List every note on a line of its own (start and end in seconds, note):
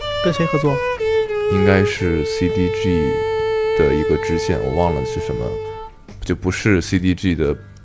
0.00 0.32 D5
0.32 0.64 C#5
0.66 0.98 B4
0.98 1.28 A4
1.28 1.93 G#4
1.98 5.89 A4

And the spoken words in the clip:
跟谁合作？应该是 CDG 的一个支线，我忘了是什么，就不是 CDG 的